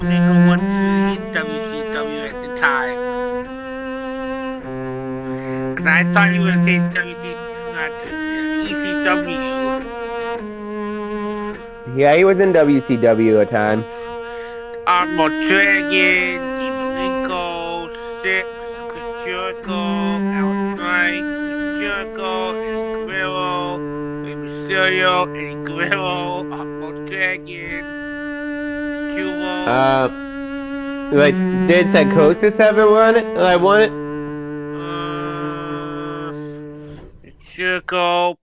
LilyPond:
\new Staff \with { instrumentName = "cello" } { \time 4/4 \tempo 4 = 52 f8 g8 a4 b4 c'4 | c4 f4 ais4 dis'8 d'8 | c'8 ais8 gis4 ais2~ | ais4 dis'8 d'8 c'4 ais4~ |
ais4 g4 d'4 a4 | d1 | d'2 cis'4 fis8 g8 | a4 d2. | }